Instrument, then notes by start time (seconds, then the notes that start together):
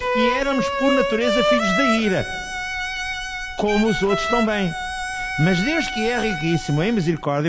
violin
0.00 B4
0.42 C#5
1.20 D5
1.59 E5
2.01 F#5
3.67 G5
3.85 F#5
4.09 E5
4.47 F#5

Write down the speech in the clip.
e éramos por natureza filhos da ira, como os outros também. Mas Deus que é riquíssimo em misericórdia,